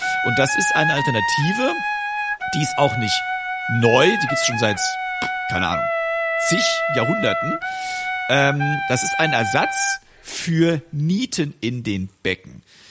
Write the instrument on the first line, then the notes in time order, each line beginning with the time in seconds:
trumpet
0.00 F#5
0.47 G#5
0.96 A#5
1.41 G#5
2.40 F#5
3.82 G#5
4.28 E5
4.52 G#5
4.76 F#5
5.70 E5
7.60 F#5
8.58 G5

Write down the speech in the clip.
Und das ist eine Alternative, die ist auch nicht neu, die gibt's schon seit, keine Ahnung, zig Jahrhunderten. Ähm, das ist ein Ersatz für Nieten in den Becken.